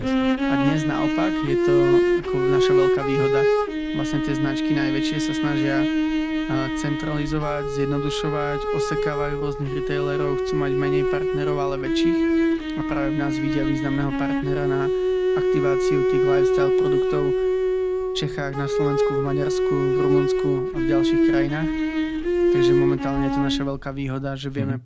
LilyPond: \new Staff \with { instrumentName = "viola" } { \time 4/4 \tempo 4 = 81 c'8 cis'8 dis'4 f'4 fis'4 | gis'4 dis'2.~ | dis'2 gis'2~ | gis'4 fis'2. |
e'4 dis'2 cis'8 fis'8~ | fis'1~ | fis'4 gis'4 fis'2 | e'4 dis'4 f'4 cis'4 | }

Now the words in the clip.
Jasne. A dnes naopak je to ako naša veľká výhoda. Vlastne tie značky najväčšie sa snažia centralizovať, zjednodušovať, osekávajú rôznych retailerov, chcú mať menej partnerov, ale väčších. A práve v nás vidia významného partnera na aktiváciu tých lifestyle produktov v Čechách, na Slovensku, v Maďarsku, v Rumunsku a v ďalších krajinách. Takže momentálne je to naša veľká výhoda, že vieme mm.